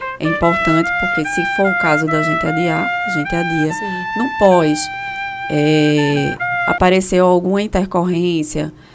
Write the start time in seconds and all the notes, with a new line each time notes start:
0.00 C5
0.24 D5
0.42 E5
0.82 F5
1.23 G5
1.63 F5
2.06 E5
2.45 F5
3.24 G5
3.69 A5
4.50 G5
5.96 A5
6.15 G5
6.39 F5